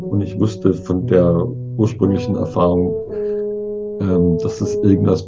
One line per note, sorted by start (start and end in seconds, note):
0.00 0.99 F#3
0.99 2.01 B2
2.03 2.54 B3
2.55 3.06 A3
3.08 4.07 G#3
4.07 4.58 A3
4.59 5.08 G#3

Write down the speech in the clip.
Und ich wusste von der ursprünglichen Erfahrung, ähm, dass es irgendwas